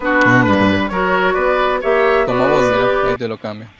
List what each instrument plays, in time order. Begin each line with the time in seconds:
0.00 bassoon B3, clarinet D4, oboe F#4, flute B4
0.44 bassoon G3, oboe B4
0.88 bassoon F#3, clarinet F#4, oboe A#4, flute C#5
1.34 bassoon B3, oboe B4, flute D5
1.81 bassoon A#3, clarinet G4, oboe C#5, flute E5
2.27 bassoon B3, clarinet F#4, oboe B4, flute D5
2.73 clarinet G4